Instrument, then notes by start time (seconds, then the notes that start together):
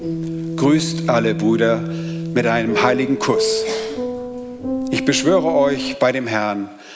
tuba
0.00 E3
2.66 G#3
3.30 A3
3.95 B3
4.62 C4